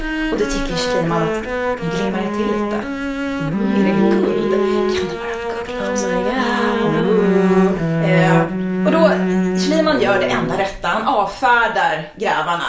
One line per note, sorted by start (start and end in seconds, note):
0.00 0.35 D#4
0.39 0.69 C#4
0.69 1.05 B3
1.08 1.43 A3
1.44 1.77 B3
1.77 2.11 A#3
2.11 2.82 G#3
2.82 3.52 C#4
3.52 4.22 G3
4.25 4.95 G#3
4.95 5.65 A#3
5.65 6.35 B3
6.35 7.03 G#3
7.03 7.74 F#3
7.78 8.47 E3
8.47 9.89 F#3
9.89 10.60 B2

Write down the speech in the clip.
Och då tycker Schliemann att nu glimmar det till lite. Är det guld? Kan det vara guld? Oh my god. Ooh. Eh, och då, Schliemann gör det enda rätta. Han avfärdar grävarna.